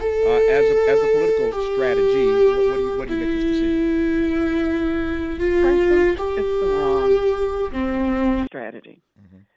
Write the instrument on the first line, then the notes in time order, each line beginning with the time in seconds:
viola
0.00 A4
1.52 G4
3.08 E4
5.39 F4
6.17 G4
7.72 C4